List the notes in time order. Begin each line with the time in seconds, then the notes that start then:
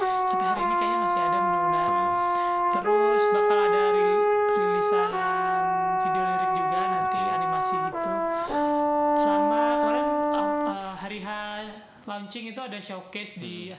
0.00 F#4
0.58 F4
2.84 G#4
5.11 F#4
7.92 E4
8.51 D4